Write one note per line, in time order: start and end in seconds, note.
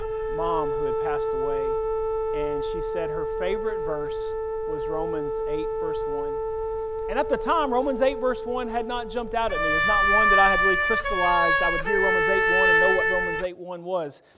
0.00 9.47 A4
9.49 11.03 D5
11.03 11.82 C#5
11.84 13.42 A4